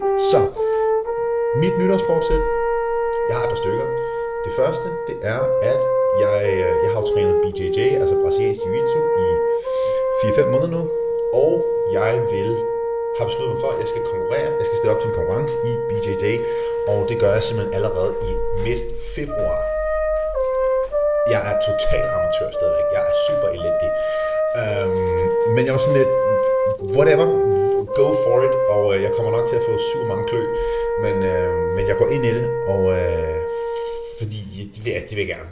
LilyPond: \new Staff \with { instrumentName = "horn" } { \time 4/4 \tempo 4 = 56 g'8 a'8 ais'2.~ | ais'4 c''4 ais'8 gis'8 g'4 | ais'4 c''4 ais'2~ | ais'1~ |
ais'2 dis''4 c''8 d''8 | dis''4 d''4 dis''4 ais'4 | c''4 g'4 c''4 ais'4~ | ais'1 | }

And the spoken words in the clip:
Så, mit nytårsfortsæt. Jeg har et par stykker. Det første, det er, at jeg, øh, jeg har jo trænet BJJ, altså brasiliansk jiu-jitsu, i 4-5 måneder nu. Og jeg vil har besluttet mig for, at jeg skal konkurrere. Jeg skal stille op til en konkurrence i BJJ, og det gør jeg simpelthen allerede i midt februar jeg er total amatør stadigvæk. Jeg er super elendig. Um, men jeg var sådan lidt, whatever, go for it, og øh, jeg kommer nok til at få super mange klø, men, uh, men jeg går ind i det, og uh, fordi det vil, jeg, det vil jeg gerne.